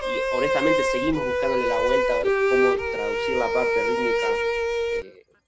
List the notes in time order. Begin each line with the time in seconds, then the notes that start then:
0.00 C5
1.13 B4
2.23 G4
2.77 A#4